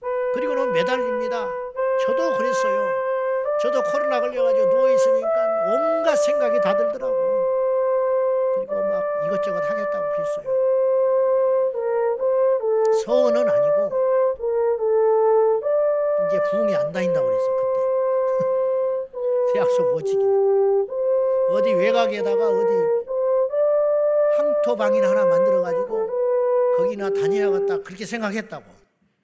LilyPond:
\new Staff \with { instrumentName = "horn" } { \time 4/4 \tempo 4 = 69 b'2 c''2 | d''4 c''4 e''4 d''4 | c''2 d''2 | c''4. ais'8 c''8 a'8 d''4 |
c''8 ais'8 a'4 d''4. c''8~ | c''2 b'4 g'4 | c''4. ais'4 c''8 d''4~ | d''8 c''4 b'16 a'16 b'4 g'4 | }